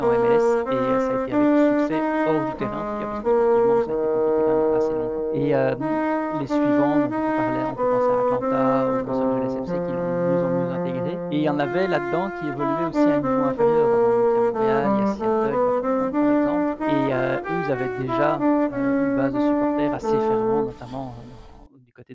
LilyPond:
\new Staff \with { instrumentName = "bassoon" } { \time 4/4 \tempo 4 = 93 ais4 c'4 d'4 dis'4 | gis4 ais4 dis2~ | dis4 dis'4 d'4 dis'4 | b4 c'4 c4 f4~ |
f2 f'4. e'8 | d'8 c'8 ais4. a8 g8 a8 | b8 c'8 d'4 dis'8 f'8 g'8 fis'8 | e'8 d'8 cis'4 d'4 a4 | }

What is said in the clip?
en MLS. Et ça a été avec succès hors du terrain, en tout cas, parce que sportivement, ça a été compliqué quand même assez longtemps. Et les suivants, donc on peut parler, on peut penser à Atlanta, ou Los Angeles FC, qui l'ont de mieux en mieux intégré. Et il y en avait là-dedans qui évoluaient aussi à un niveau inférieur avant. Donc il y a Montréal, il y a Seattle, il y a Portland par exemple. Et eux, ils avaient déjà une base de supporters assez fervent, notamment euh, du côté